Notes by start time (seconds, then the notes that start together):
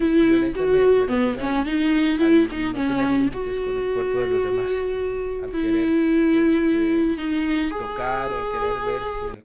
0.00 E4
0.55 F#4
1.08 B3
1.40 C#4
1.65 D#4
2.18 E4
2.51 D#4
2.74 C#4
3.33 F#4
5.53 E4
7.17 D#4
7.70 G#4